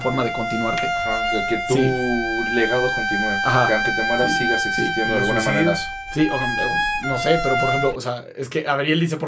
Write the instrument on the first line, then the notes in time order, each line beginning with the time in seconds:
violin
0.00 F5
1.76 G5
6.18 G#5
7.03 F5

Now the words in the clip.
forma de continuarte. Ajá, de que tu legado continúe. Ajá. Que aunque te mueras Sí, sigas sí. existiendo ¿Y de alguna suicidios? Sí, o- o- no sé, pero por ejemplo, o sea, es que, él dice, por